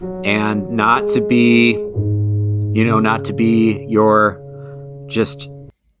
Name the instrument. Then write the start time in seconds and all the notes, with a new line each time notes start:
tuba
0.00 F#3
0.93 G#3
1.94 G#2
2.85 C#3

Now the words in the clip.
And not to be, you know, not to be your just